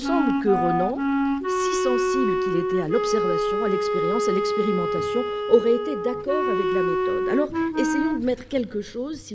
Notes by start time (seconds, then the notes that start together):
0.00 C#4
0.43 B3
0.93 C#4
1.40 F#4
2.87 G#4
6.25 F#4
7.50 E4
7.70 D#4